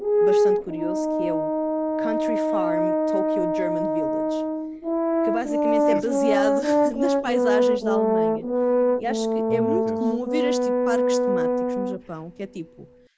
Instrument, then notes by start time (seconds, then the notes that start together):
horn
0.00 G#4
0.67 D#4
4.82 E4
5.43 D4
6.03 C#4
6.62 D4
6.93 C#4
7.25 B3
7.80 A3
8.42 B3
9.05 A3
10.21 B3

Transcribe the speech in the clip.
bastante curioso, que é o Country Farm Tokyo German Village, que basicamente é baseado nas paisagens da Alemanha. E acho que Oh, é muito Deus. comum haver este tipo de parques temáticos no Japão, que é tipo